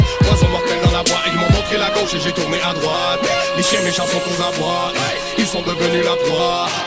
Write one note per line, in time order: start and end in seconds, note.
0.02 1.06 B4
1.06 1.55 E5
1.55 2.06 D#5
2.06 5.72 C#5
5.73 6.52 B4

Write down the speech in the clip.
Poison mortel dans la voie, ils m'ont montré la gauche et j'ai tourné à droite. Les chiens méchants sont aux abois, ils sont devenus la proie.